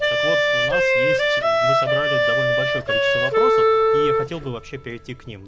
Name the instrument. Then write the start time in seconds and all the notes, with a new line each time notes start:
clarinet
0.00 D5
0.71 C5
1.19 D5
1.42 E5
1.86 D5
2.87 C#5
3.32 A4